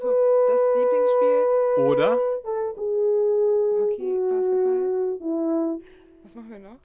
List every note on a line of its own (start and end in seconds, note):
0.00 2.44 B4
2.44 2.75 A4
2.77 3.99 G#4
3.99 5.20 F#4
5.20 5.81 E4